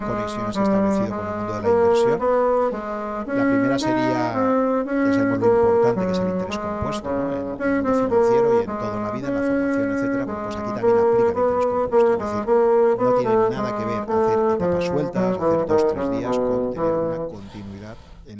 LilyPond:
\new Staff \with { instrumentName = "bassoon" } { \time 4/4 \tempo 4 = 111 gis4 g4 gis4 ais4 | b4 gis4 cis'4 dis'4 | c'4 cis'4 ais4 fis4 | gis4 cis4 cis'8 c'8 ais4 |
gis4 cis'2 gis4 | ais4 b4 ais8 gis8 ais4 | b8 a8 gis4 a4 f4 | fis8 e8 dis8 cis8 b,4 e4 | }